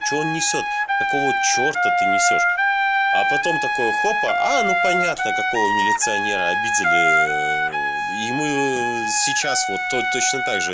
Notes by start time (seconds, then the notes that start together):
0.00 G#5
0.88 G5
1.74 F5
2.57 G5
3.42 G#5
4.28 F5
5.18 F#5
5.54 A#5
6.00 G#5
6.83 F5
7.26 F#5
7.71 G#5
9.41 F#5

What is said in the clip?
что он несет? Какого черта ты несешь? А потом такое, хопа, а, ну понятно, какого милиционера обидели. Э, Ему э, сейчас вот то- точно так же.